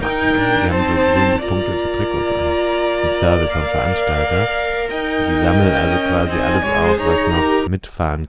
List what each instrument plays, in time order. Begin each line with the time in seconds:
0.00 cello D#4, viola D#4, violin A#4 G5
0.37 cello D4
0.69 cello C4, violin C5 A5
1.38 cello A#3, viola F4, violin D5 A#5
3.46 viola A#4, violin F5
4.89 cello D#4, violin D#5 G5
5.61 cello C#4
6.27 cello C4, viola D#4, violin G#5
6.62 cello G#3, viola G#4, violin C#5
6.83 violin C5
6.97 cello D#4, violin C#5 A#5
7.33 viola G4, violin A#4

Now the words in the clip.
machen. Die haben so grün gepunktete Trikots an. Das ist ein Service vom Veranstalter. Die sammeln also quasi alles auf, was noch mitfahren